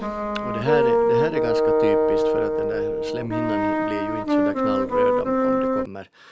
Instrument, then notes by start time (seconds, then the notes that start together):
bassoon
0.00 G#3
0.64 A#3
1.30 D#3
3.29 D#4
4.26 D4
4.54 C4
4.89 B3
5.23 C4